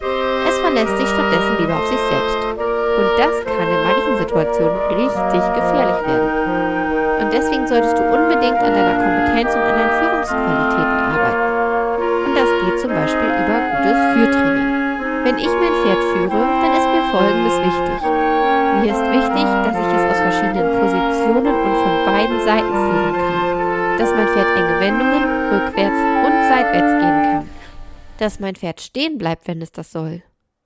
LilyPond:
<<
  \new Staff \with { instrumentName = "flute" } { \time 4/4 \tempo 4 = 70 dis''2. d''4 | c''4 d''4 dis''4 g''4~ | g''4 f''2 dis''4~ | dis''4 cis''2 dis''8 f''16 fis''16 |
f''8 cis''8 gis''2 g''4 | gis''4 g''4 f''2~ | f''4 g''4 a''2 | g''2 a''8 g''8 f''8 g''8 | }
  \new Staff \with { instrumentName = "oboe" } { \time 4/4 c''4 ais'4 c''4 ais'4 | c''4 ais'2.~ | ais'4. f'8 ais'8 gis'8 g'4 | f'2 ais'4 gis'4~ |
gis'2 cis''4 c''4~ | c''4 cis''4 c''8 ais'8 a'4 | ais'4 c''4. ais'8 c''8 a'8 | d''4 c''8 ais'8 a'2 | }
  \new Staff \with { instrumentName = "clarinet" } { \time 4/4 g'2 f'2~ | f'2 ais4 dis'4~ | dis'2 d'4 ais4 | c'4 ais4 f'4 dis'4 |
cis'4. dis'8 f'4 e'4 | f'4 dis'8 cis'8 c'4 f'8 dis'8 | cis'4 e'4 f'2~ | f'4 dis'4 e'4 d'4 | }
  \new Staff \with { instrumentName = "bassoon" } { \time 4/4 c'4 g4 a4 ais4 | a4 ais8 gis8 fis8 f8 dis8 f8 | dis4 ais4 ais,4 dis4 | a4 ais2 c'4 |
cis'4. c'8 ais4 c'4 | f4 ais4 a8 g8 f4 | ais2 a8 g8 f4 | ais4 c'4 cis'4 d'4 | }
>>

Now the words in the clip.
Es verlässt sich stattdessen lieber auf sich selbst. Und das kann in manchen Situationen richtig gefährlich werden. Und deswegen solltest du unbedingt an deiner Kompetenz und an deinen Führungsqualitäten arbeiten. Und das geht zum Beispiel über gutes Führtraining. Wenn ich mein Pferd führe, dann ist mir Folgendes wichtig. Mir ist wichtig, dass ich es aus verschiedenen Positionen und von beiden Seiten führen kann. Dass mein Pferd enge Wendungen rückwärts und seitwärts gehen kann. Dass mein Pferd stehen bleibt, wenn es das soll.